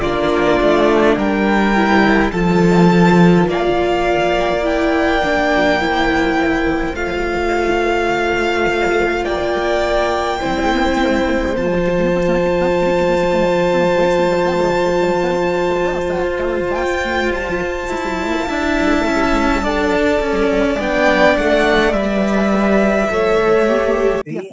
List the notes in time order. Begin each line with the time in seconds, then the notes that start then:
0.00 A#3 D4 F4 D5
0.61 A3
1.16 G3 A#4 G5
1.75 E4
2.31 F3 F4 A4 A5
3.47 A#3 D5 F5
4.62 E4 G5
5.24 D4
5.79 E4 C5
6.94 A3 F4 F5
9.24 A#3 D5 G5
10.40 C4 E4 C5
11.56 F3 F4 A5
16.17 F4
16.74 G5
17.34 A5
17.88 E4
18.47 D4 E4 E5
19.05 C#4
19.62 D4 A4 D5
20.20 C#4
20.78 B3 D4 G5
21.37 A3 F#5
21.93 G3 B4 E5
23.10 A3 A4 C#5
23.68 G4